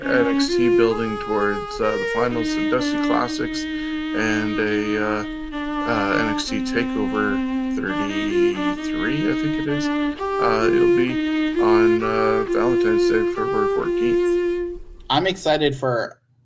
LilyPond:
\new Staff \with { instrumentName = "viola" } { \time 4/4 \tempo 4 = 130 cis'4 f'4 gis'2 | ais'4 dis'4 d'4 dis'4~ | dis'1 | d'2 c'2~ |
c'4 d'8 dis'8 f'8 d'8 dis'4~ | dis'4 d'4 g'4 f'4 | dis'4 f'4 g'4 f'4~ | f'4 g'4 f'2 | }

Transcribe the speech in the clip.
NXT building towards uh, the finals of Dusty Classics, and a uh, uh, NXT Takeover 33, I think it is. Uh, it'll be on uh, Valentine's Day, February 14th. I'm excited for